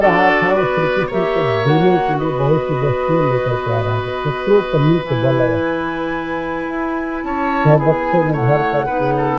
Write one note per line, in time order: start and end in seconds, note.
0.00 0.58 D4
0.00 1.10 F#4
0.00 0.55 A4
0.00 1.11 D5
0.55 1.09 B3
0.55 1.06 B4
1.06 2.18 A#3
1.06 1.63 G4
1.06 2.16 C#5
1.06 1.66 E5
1.63 5.04 F#4
1.63 2.17 F#5
2.17 5.03 B3
2.17 7.24 B4
2.17 5.04 D#5
5.03 6.67 E3
5.03 8.87 E4
5.03 7.24 G#5
6.67 7.22 E4
7.23 7.77 C#4
7.23 7.78 C#5
7.23 7.78 A5
7.78 8.31 B3
7.78 8.32 G#4
7.78 8.34 G#5
8.31 8.86 A3
8.31 8.85 C#5
8.31 9.38 F#5
8.85 9.38 B3
8.85 9.38 D#4
8.85 9.12 B4
9.17 9.38 A4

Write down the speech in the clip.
रहा था, वो श्री कृष्ण को देने के लिए बहुत सी वस्तुएँ लेकर के आ रहा था। तत्रोपनीत बलय। चाहे बक्से में भर करके,